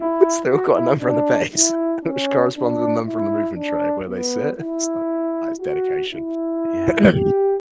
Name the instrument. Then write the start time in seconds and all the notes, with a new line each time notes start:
horn
0.00 E4
0.49 F#4
0.73 E4
1.00 D4
1.53 E4
2.02 C#4
2.55 D4
3.04 E4
3.54 D4
4.07 B3
4.57 E4
5.58 F#4
6.12 E4
7.11 G4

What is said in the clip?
So they all got a number on the base, which corresponds to the number on the movement tray where they sit. It's like that is dedication. Yeah.